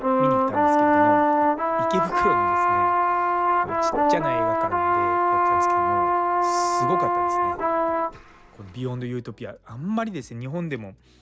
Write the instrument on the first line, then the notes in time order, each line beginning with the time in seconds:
trombone
0.00 C4
0.53 D4
1.57 E4
2.10 F4
3.67 E4
3.95 D4
4.19 E4
4.71 F4
7.59 E4